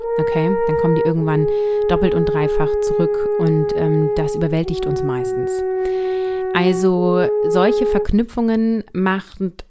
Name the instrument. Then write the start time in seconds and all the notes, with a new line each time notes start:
horn
0.00 A#4
1.17 G#4
4.62 F#4
6.94 G#4